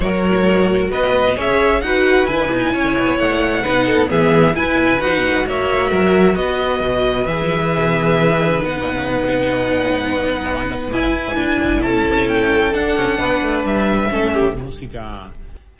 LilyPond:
<<
  \new Staff \with { instrumentName = "violin" } { \time 4/4 \tempo 4 = 132 cis''2 dis''4 e''4 | fis''4 gis''2 fis''4~ | fis''4 e''4 gis''4 fis''4 | e''2 dis''2 |
e''2. fis''4~ | fis''1 | gis''2 a''4 g''4 | fis''2 e''2 | }
  \new Staff \with { instrumentName = "violin" } { \time 4/4 ais'2 b'4 cis''4 | b'2 cis''2 | b'8 a'8 gis'4 b'2 | cis''4 ais'4 b'2~ |
b'1~ | b'1~ | b'2 a'2~ | a'4 b'2 a'8 g'8 | }
  \new Staff \with { instrumentName = "viola" } { \time 4/4 fis'2. gis'4 | fis'4 e'2. | dis'4 b4 e'4 fis'4~ | fis'1 |
gis'2. dis'4~ | dis'1 | e'1 | d'2. cis'4 | }
  \new Staff \with { instrumentName = "cello" } { \time 4/4 fis2 b4 cis'4 | dis'4 e'8 dis'8 cis'8 b8 a4 | b4 e4 e'4 dis'4 | ais4 fis4 b4 b,4 |
e2. b4~ | b1 | e'4 d'4 cis'2 | d'8 cis'8 b8 a8 g4 a4 | }
>>